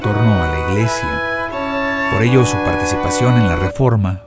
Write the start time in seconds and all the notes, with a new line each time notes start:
0.00 D#4 F#4 B4 F#5
0.75 E4 G#5
1.51 C#4 C#5 A5
2.23 D4 F#4 B4 G#5
2.99 F#5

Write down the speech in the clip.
torno a la iglesia, por ello su participación en la reforma